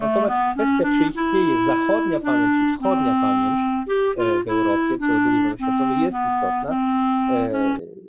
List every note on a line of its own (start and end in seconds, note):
0.00 0.27 A3
0.27 0.55 B3
0.55 0.82 C#4
0.82 1.10 D4
1.15 2.21 E4
2.21 2.77 D4
2.80 3.86 C4
3.86 4.14 G4
4.16 4.44 F4
4.46 4.98 E4
4.98 5.54 D4
5.59 6.10 C4
6.10 6.66 B3
6.67 7.49 C4
7.49 7.77 C#4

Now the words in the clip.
Natomiast kwestia, czy istnieje zachodnia pamięć i wschodnia pamięć, E, w Europie co do II wojny światowej jest istotna, e,